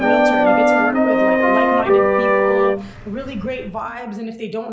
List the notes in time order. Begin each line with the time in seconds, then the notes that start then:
0.00 B3 D4 D5 G5
0.45 F5
0.92 C4 D#4 C5 D#5
1.41 F4
1.85 G3 G4 B4 D5